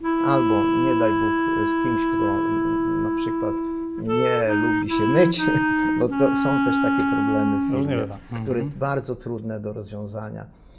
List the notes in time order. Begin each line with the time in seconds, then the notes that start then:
0.00 E4
4.05 A4
4.44 D#4
4.86 E4
5.34 D#4
6.07 C#4